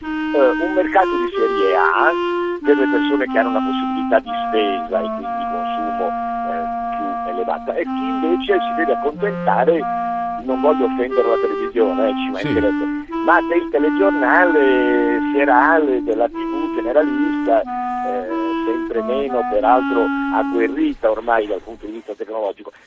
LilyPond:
\new Staff \with { instrumentName = "clarinet" } { \time 4/4 \tempo 4 = 92 dis'4. f'8 g'4 f'4 | d'4 c'4. ais4 a8 | ais1 | c'4 ais4 f4 ais4 |
c'4 g'4 c'4 d'4 | e'4 d'2.~ | d'4 e'4 d'4 b4 | e'4 a8 b8 cis'2 | }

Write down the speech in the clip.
eh, un mercato di serie A per le persone che hanno una possibilità di spesa e quindi di consumo eh, più elevata e chi invece si deve accontentare, non voglio offendere la televisione, eh, ci Sì. Ma del telegiornale serale, della tv generalista, eh, sempre meno peraltro agguerrita ormai dal punto di vista tecnologico.